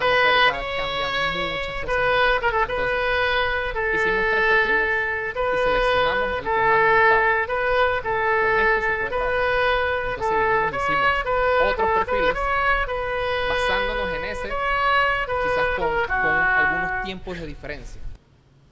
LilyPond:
\new Staff \with { instrumentName = "oboe" } { \time 4/4 \tempo 4 = 112 b'4 cis''2~ cis''8 b'8~ | b'8 ais'16 a'16 b'2 a'4~ | a'2 b'2 | a'2 b'4 a'4~ |
a'4 b'2 a'4 | cis''4 b'4 a'8 b'8 cis''4 | b'2. cis''4~ | cis''8 b'4 ais'8 fis'2 | }